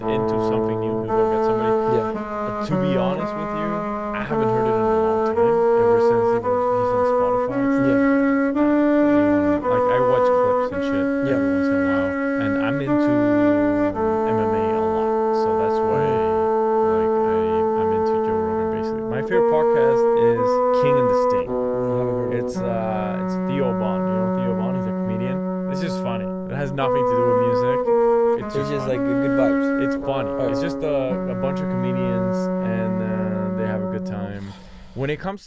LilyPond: \new Staff \with { instrumentName = "bassoon" } { \time 4/4 \tempo 4 = 56 a,4 a4 gis8 fis8 gis4 | a4 ais4 b4 cis'4 | d'4 b4 cis'2 | d'4 a2.~ |
a2 ais4 b4 | b,4 fis2.~ | fis4 b4 ais8 gis8 cis'4 | cis4 fis2. | }